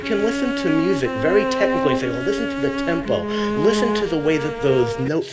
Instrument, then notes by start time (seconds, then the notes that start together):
cello
0.01 C#4
1.03 C4
2.02 C#4
3.04 G#3
4.04 A#3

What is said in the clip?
can listen to music very technically and say, well, listen to the tempo, listen to the way that those notes